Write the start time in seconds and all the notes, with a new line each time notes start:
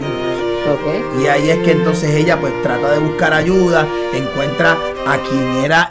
0.00 C3 F4 A#4 D#5
0.39 A#2 D5
0.72 D#3 G4 C5
1.14 G4
1.45 F3 F4 A4
1.86 D#4 A#4
2.04 A#2 D4 F4
3.46 A#3 F4 A#4 D5
4.20 B3 G4 D5
4.94 C4 C5 D#5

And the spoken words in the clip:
universe. Ok. Y ahí es que entonces ella pues trata de buscar ayuda, encuentra a quien era